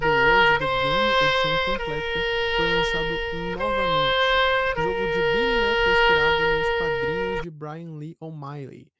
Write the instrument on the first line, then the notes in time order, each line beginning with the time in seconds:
oboe
0.01 A#4
0.59 C5
1.78 A#4
3.59 C5
4.75 A#4